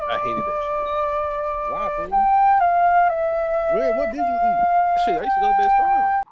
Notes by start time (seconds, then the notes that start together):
0.00 D5
2.10 G5
2.60 F5
3.09 E5
4.16 F5
5.21 G5